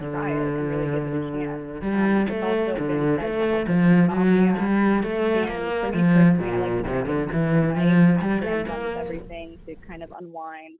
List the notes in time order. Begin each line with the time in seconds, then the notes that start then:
0.00 D3
1.81 G3
2.29 A3
2.78 D3
3.20 A3
3.67 F3
4.09 F#3
4.59 G3
5.03 A3
5.47 A#3
5.93 F3
6.38 A#2
6.86 C3
7.05 D3
7.32 E3
7.75 F3
8.21 G3
8.42 A3
8.67 A#3